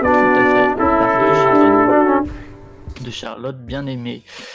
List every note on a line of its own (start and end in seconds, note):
0.00 0.73 B3
0.00 0.77 D4
0.00 0.76 F#4
0.00 0.76 D5
0.76 1.50 C#4
0.76 1.12 E4
0.76 1.88 E4
0.76 2.24 A4
1.16 1.89 G4
1.50 2.23 D4
1.89 2.05 D4
1.89 2.25 F#4
2.05 2.23 C#4